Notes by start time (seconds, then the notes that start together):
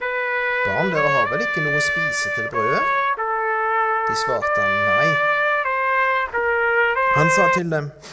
0.00 B4
0.95 C#5
1.25 D5
2.53 C#5
3.18 A4
4.41 D5
5.64 C5
6.33 A#4
6.95 C5